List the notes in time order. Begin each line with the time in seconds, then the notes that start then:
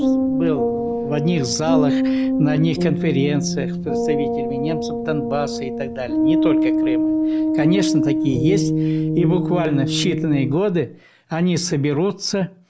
0.00 C4
0.55 A#3
1.66 C4
2.76 F3
3.87 A#3
6.08 D#4
8.32 D#3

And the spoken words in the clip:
был в одних залах, на одних конференциях с представителями немцев Донбасса и так далее, не только Крыма. Конечно, такие есть. И буквально в считанные годы они соберутся,